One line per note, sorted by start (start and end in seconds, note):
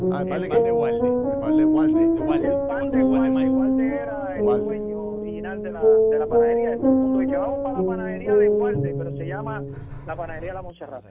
0.00 0.48 F#3
0.51 0.99 A#3
0.99 1.23 B3
1.23 1.45 C#4
1.45 1.93 D#4
1.93 2.17 E4
2.19 2.28 D#4
2.28 2.40 E4
2.43 2.91 C#4
2.92 3.88 C4
3.88 4.36 C#4
4.36 5.80 G#3
5.80 6.29 A3
6.30 6.79 A#3
6.81 7.27 C4
7.27 7.75 C#4
7.75 8.23 F#3
8.25 8.73 G#3
8.73 9.70 C#3